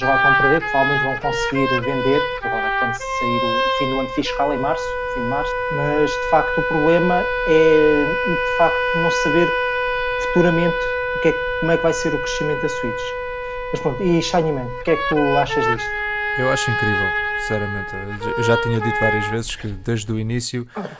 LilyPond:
\new Staff \with { instrumentName = "oboe" } { \time 4/4 \tempo 4 = 99 g'4 gis'4 ais'8 c''8 b'4 | g'4 c''2 b'4~ | b'1~ | b'1~ |
b'1~ | b'1~ | b'8 cis''8 b'8 a'8 gis'2~ | gis'2 ais'4 gis'4 | }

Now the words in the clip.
já estão a prever provavelmente vão conseguir vender agora quando sair o, fim do ano fiscal em março, no fim de março, mas de facto o problema é de facto não saber futuramente o que é, como é que vai ser o crescimento da Switch. Mas pronto, e Shiny Man, o que é que tu achas disto? Eu acho incrível, sinceramente. Eu já tinha dito várias vezes que desde o início